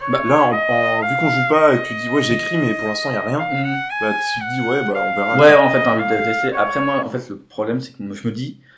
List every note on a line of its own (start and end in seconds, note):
0.00 0.51 C#5
0.51 1.02 D#5
1.02 1.53 F5
1.53 3.36 D#5
3.38 3.64 F5
3.64 3.90 F#5
3.90 4.41 G#5
4.41 4.93 F#5
4.94 5.46 F5
5.46 5.98 D#5
5.98 6.51 F5
6.52 7.03 C#5